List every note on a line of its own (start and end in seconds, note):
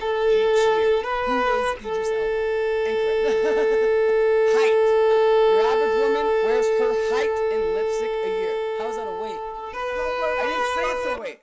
0.00 1.03 A4
1.03 1.75 B4
1.83 9.73 A4
9.73 11.17 B4